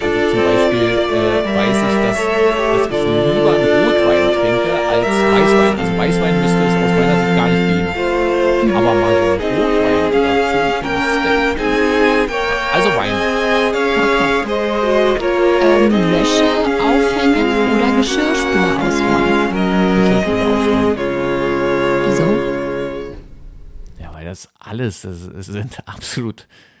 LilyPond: <<
  \new Staff \with { instrumentName = "violin" } { \time 4/4 \tempo 4 = 83 d''2 e''2 | d''2. e''4 | f''1 | cis''4 dis''4 f''4 g''4 |
gis''4 g''4 gis''4 f''4 | dis''4 cis''4 dis''4 f''4~ | f''4 fis''4 f''4 dis''4~ | dis''4 cis''2. | }
  \new Staff \with { instrumentName = "violin" } { \time 4/4 a'4 d''2 cis''4 | a'2 ais'2 | a'2. c''4 | ais'4 gis'2 ais'4 |
gis'4 cis''4 dis''4 cis''4 | c''4 ais'4 gis'2~ | gis'4 fis'4 f'4 ais'4 | gis'4 f'2. | }
  \new Staff \with { instrumentName = "viola" } { \time 4/4 f'2 ais'4 a'8 g'8 | f'2. g'4 | c'2. f'4~ | f'4 dis'4 cis'2 |
dis'4 ais'4 gis'2~ | gis'8 fis'8 f'4 dis'4 cis'4 | c'4 cis'2. | c'4 gis2. | }
  \new Staff \with { instrumentName = "cello" } { \time 4/4 d'8 c'8 ais8 a8 g4 a4 | d4 d'8 c'8 ais4 g4 | f2. a4 | ais4 c'4 cis'4 ais4 |
c'4 ais4 c'4 cis'4 | gis4 ais4 c'4 cis'4 | gis4 ais4 gis4 fis4 | gis4 cis2. | }
>>